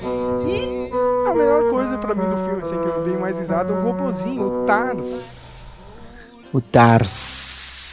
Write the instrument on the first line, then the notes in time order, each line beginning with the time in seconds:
bassoon
0.00 B2
0.90 B3
1.32 A#3
1.74 G#3
2.15 F#3
2.58 E3
3.47 F#3
4.35 B2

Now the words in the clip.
E a melhor coisa pra mim do filme, assim, que eu dei mais risada, o robozinho, o Tars. O Tars.